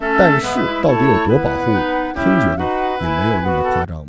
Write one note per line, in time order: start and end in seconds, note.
0.00 0.41 A3
0.00 0.41 C#4
0.00 0.42 A4
0.00 0.86 E5
0.41 0.85 G#3
0.41 0.62 B3
0.41 0.85 B4
0.65 1.72 E4
0.87 1.27 A3
0.87 1.28 C#5
0.87 1.31 A5
1.27 2.12 B3
1.27 2.14 B4
1.33 2.16 F#5
1.72 2.13 D#4
2.13 2.56 C#4
2.13 2.55 E4
2.13 2.57 G4
2.13 2.57 E5
2.55 2.98 D#4
2.55 2.98 F#4
2.55 3.63 B4
2.55 3.00 F#5
2.98 3.41 E4
2.98 3.44 E4
2.98 3.43 G#5
3.43 3.85 B3
3.43 3.85 F#4
3.43 3.85 F#5
3.63 3.85 A4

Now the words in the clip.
但是到底有多保护听觉呢？也没有那么夸张。